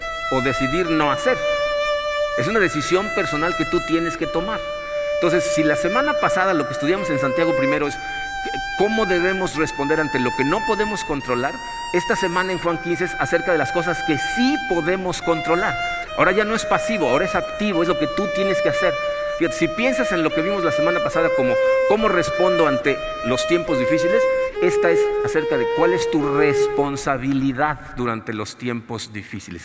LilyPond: \new Staff \with { instrumentName = "violin" } { \time 4/4 \tempo 4 = 71 e''4 d''2 e''4~ | e''4 d''2.~ | d''16 c''4 g''2 a''8.~ | a''4~ a''16 ais''4.~ ais''16 g''4~ |
g''2 f''4 dis''4~ | dis''4 d''2 dis''4 | d''4 c''4 d''4 dis''4 | c''4 gis'4 ais'4 gis'4 | }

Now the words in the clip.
o decidir no hacer. Es una decisión personal que tú tienes que tomar. Entonces, si la semana pasada lo que estudiamos en Santiago primero es cómo debemos responder ante lo que no podemos controlar, esta semana en Juan 15 es acerca de las cosas que sí podemos controlar. Ahora ya no es pasivo, ahora es activo, es lo que tú tienes que hacer. Fíjate, si piensas en lo que vimos la semana pasada como cómo respondo ante los tiempos difíciles, esta es acerca de cuál es tu responsabilidad durante los tiempos difíciles.